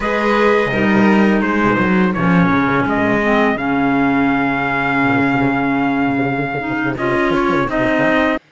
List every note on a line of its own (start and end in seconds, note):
0.00 0.71 G#3
0.00 0.72 G#4
0.00 0.70 B4
0.00 1.41 D#5
0.71 1.41 G3
0.71 2.15 D#4
0.71 1.42 A#4
1.41 1.77 G#3
1.41 8.38 G#4
1.41 2.12 C5
1.78 2.14 F#3
2.13 2.49 F3
2.13 3.22 C#4
2.13 2.85 C#5
2.49 2.85 C#3
2.86 3.55 G#3
2.86 3.57 D#5
3.22 3.56 C4
3.55 6.94 C#3
3.55 6.59 C#4
3.55 6.96 F5
6.59 6.95 D#4
6.97 7.68 C#4
6.97 7.67 F4
6.97 7.33 D#5
7.34 7.69 C#5
7.67 8.38 C4
7.67 8.38 D#4
7.67 8.38 D#5